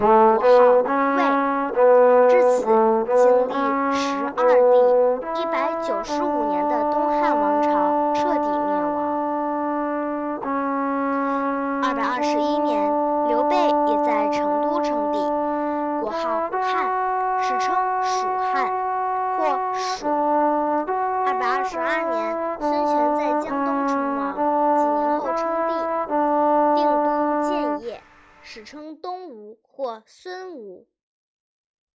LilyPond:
\new Staff \with { instrumentName = "trombone" } { \time 4/4 \tempo 4 = 69 a8 b8 cis'4 b4 a8 b8 | cis'4 b4 e'4 d'4~ | d'1 | cis'2 d'2~ |
d'2~ d'8 e'8 fis'4~ | fis'2. d'4 | fis'4 e'4 d'4 cis'4 | d'4 e'4 d'2 | }